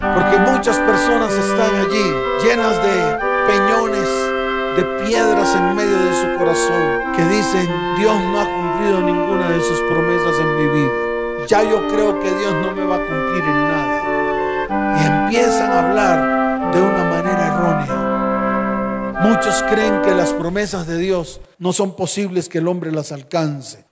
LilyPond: <<
  \new Staff \with { instrumentName = "flute" } { \time 4/4 \tempo 4 = 94 g'4 d''2 e''4 | f''4 g''4 e''2 | f''8 g''8 gis''4 g''2 | a''2. ais''4~ |
ais''1~ | ais''4 a''2 g''4 | f''4 e''4 d''2 | c''2 e''4 d''4 | }
  \new Staff \with { instrumentName = "oboe" } { \time 4/4 d'4 g'4 b'4 c''4~ | c''4 d''4 c''2 | ais'4 c''4 cis''4 c''4~ | c''2 d''2~ |
d''2 dis''4 c''4 | d''2~ d''8 c''8 b'4 | a'4 g'4 a'4 g'8 f'8 | e'2 g'2 | }
  \new Staff \with { instrumentName = "clarinet" } { \time 4/4 b4 d'4 g'2 | a'4 g'2. | f'2. e'4 | f'1~ |
f'2 g'2~ | g'2 fis'4 d'4 | c'2. b4 | g2 c'4 d'4 | }
  \new Staff \with { instrumentName = "bassoon" } { \time 4/4 g4 b4 g4 c'8 b8 | a4 b4 c'2 | cis'4 c'4 ais4 c'4 | f4 f'8 e'8 d'8 c'8 ais4~ |
ais2 dis'8 d'4 dis'8 | d'8 c'8 d'4 d4 g4 | a8 b8 c'4 f4 g4 | c2 c'4 b4 | }
>>